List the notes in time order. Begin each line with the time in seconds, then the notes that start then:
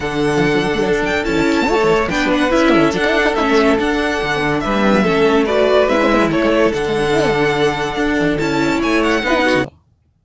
0.00 D3 D4 A4 F#5
0.84 D4
1.04 G5
1.24 C#4 E4 A5
1.66 A3 A4 C#5
2.09 B3 D4 B4 G5
2.33 F#5
2.50 C#4 E4 E5
2.71 A4
2.92 D4 F#5
3.35 A3 C#4 E5
3.77 D4 F#5
4.22 D3
4.60 G3 B4 E5
5.03 A3 C#4 A4
5.45 F#4 B4 D5
5.88 G#3 E4 E5
6.30 A3 A4 C#5
6.72 D3 D4 F#5
7.96 D4
8.38 C#4 E4 A5
8.79 A3 C#5 G#5
9.02 F#5
9.23 B3 D#4 B4
9.45 F#4